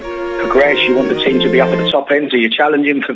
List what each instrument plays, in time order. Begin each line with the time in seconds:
0.00 cello A#3, viola F4, violin A#4 C#5
0.64 cello D#3, viola F#4, violin C5
0.96 violin C#5
1.12 violin D#5
1.27 cello F3, viola F4, violin A4 C5
1.63 viola D#4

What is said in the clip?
progress. You want the team to be up at the top end, so you're challenging for